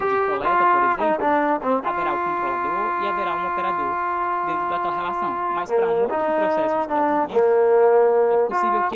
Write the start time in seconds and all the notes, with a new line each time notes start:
0.00 G4
0.43 F4
0.99 D#4
1.20 D4
1.62 C4
1.84 F4
5.68 A#3
6.09 D#4
6.88 D4
7.31 A#3
8.51 F4